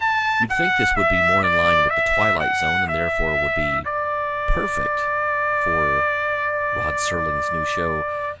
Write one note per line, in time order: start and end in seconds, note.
0.00 0.47 A5
0.49 0.96 F#5
0.96 1.43 E5
1.43 1.89 D5
1.89 2.37 E5
2.39 2.87 F#5
2.88 3.84 E5
3.84 8.38 D5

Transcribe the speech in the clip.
You'd think this would be more in line with The Twilight Zone and therefore would be perfect for Rod Serling's new show,